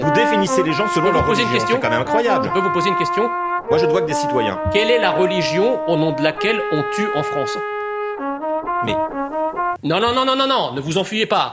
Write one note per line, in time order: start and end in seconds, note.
0.01 0.47 D4
0.47 0.67 C4
0.67 1.81 F4
1.82 2.05 D#4
2.05 2.25 D4
2.25 2.47 C4
2.49 3.63 F4
3.63 4.08 A#3
4.08 4.53 D4
4.53 6.35 D#4
6.37 8.18 G#4
8.18 8.40 C#4
8.40 8.63 D#4
8.66 8.87 F4
8.87 9.10 D#4
9.10 9.30 C#4
9.30 9.53 D#4
9.56 9.76 F4